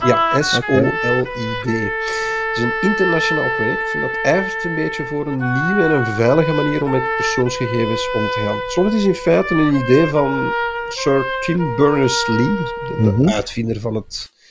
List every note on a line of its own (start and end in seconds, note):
0.00 0.39 E4
0.39 0.60 F#4
0.61 0.82 G#4
0.82 1.23 A4
1.24 1.65 B4
1.65 5.38 A4
5.39 6.21 F#4
6.22 6.84 B4
6.85 7.44 A4
7.44 9.31 B4
9.32 9.72 D5
9.72 10.14 C5
10.14 10.96 A#4
10.96 11.58 C5
11.58 13.23 A#4